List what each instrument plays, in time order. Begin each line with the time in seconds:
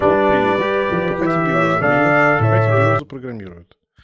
0.00 tuba G3, trombone D4, horn B4, trumpet D5
0.59 trombone G4
0.91 tuba F3
1.17 tuba E3
1.25 trumpet E5
1.50 horn C#5
1.80 tuba D3, trombone A4, horn D5, trumpet F5
2.39 tuba A2, horn C#5, trumpet E5
2.70 trombone G4